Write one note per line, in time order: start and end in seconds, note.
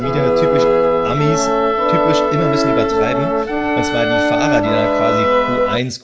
0.00 1.16 E3
0.00 1.17 B3
0.00 1.16 G#4
0.00 3.46 E5
1.16 1.74 A3
1.16 1.75 C#4
1.16 4.64 A4
1.76 2.34 B3
1.76 2.30 D4
2.30 2.89 C#4
2.30 2.88 E4
2.89 3.47 A3
2.89 3.47 C#4
3.46 4.63 D4
3.46 4.62 F#5
3.52 5.22 D4
4.62 5.79 G#3
4.62 5.79 B4
4.62 5.77 E5
5.22 5.79 B3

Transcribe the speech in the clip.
Media, typisch Amis, typisch immer ein bisschen übertreiben. Und zwar die Fahrer, die dann quasi Q1,